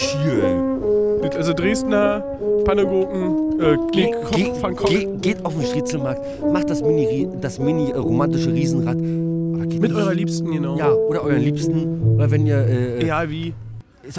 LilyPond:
\new Staff \with { instrumentName = "tuba" } { \time 4/4 \tempo 4 = 150 cis'4 c'4 gis4 cis'4 | c'4 cis'4 gis4 cis'4 | dis'4 e'4 ais4 b4 | g4 fis4 b4 cis'4 |
d'4 a4 fis4 b4 | e1~ | e2. a4 | d4 e4 a,2 | }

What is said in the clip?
hier, ey. Also Dresdner, Pannekuchen, äh, Ge ge ge geht auf den Striezelmarkt, macht das mini, das mini äh, romantische Riesenrad. Mit nicht, eurer Liebsten, genau. Ja, oder euren Liebsten. Oder wenn ihr. Äh, Egal wie. Ist